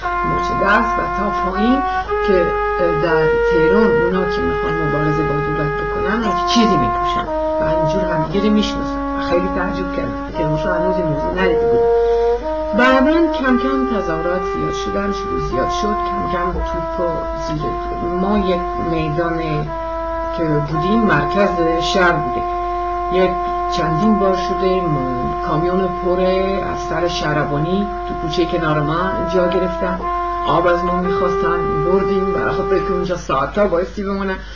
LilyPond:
\new Staff \with { instrumentName = "trombone" } { \time 4/4 \tempo 4 = 58 f'4. fis'8 gis'4 ais'4 | gis'2 f'4 dis'4 | cis'2 dis'4 ais4 | dis'4 g'2 f'4 |
e'4 f'2 e'4 | f'1~ | f'1 | e'4 f'4 g'2 | }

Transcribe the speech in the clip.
مچ دست و تا پایین که در تهران اونا که می‌خوان مبارزه با دولت بکنن چیزی میپوشن و اینجور همدیگه رو می‌شناسن و خیلی تعجب کردم که مشا هنوز این موضوع ندیده بودم. بعدا کم کم تظاهرات زیاد شدن شروع زیاد شد. کم کم توپ و زیر ما یک میدان که بودیم مرکز شهر بوده. یک چندین بار شده کامیون پره از سر شهربانی تو کوچه کنار من جا گرفتن. آب از ما می‌خواستن بردیم. برای خاطر که اونجا ساعتا بایستی بمونه